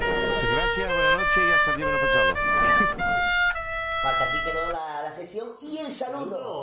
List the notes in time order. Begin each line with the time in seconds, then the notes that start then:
0.00 A#4
0.87 C5
1.17 D5
1.80 C5
2.34 D5
2.98 F5
3.53 E5